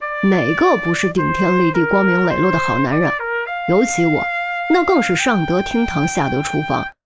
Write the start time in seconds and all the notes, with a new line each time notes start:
0.01 D5
1.17 C5
1.74 A#4
2.29 C5
2.90 D5
3.19 A#4
3.46 F5
5.18 G5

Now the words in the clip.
哪个不是顶天立地、光明磊落的好男人？尤其我，那更是上得厅堂，下得厨房，